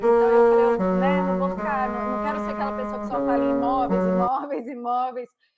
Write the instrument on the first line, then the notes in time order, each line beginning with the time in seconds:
bassoon
0.02 A#3
0.78 F#3
1.56 G#3
3.11 C#3
3.88 F#3